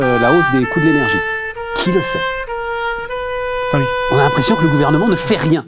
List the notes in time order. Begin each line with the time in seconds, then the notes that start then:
0.00 G4
0.61 A4
1.55 A#4
1.84 C5
2.47 A#4
3.08 B4